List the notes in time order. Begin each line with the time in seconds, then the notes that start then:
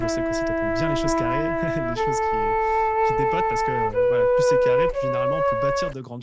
0.00 E4
1.95 A4
3.93 B4
4.92 C#5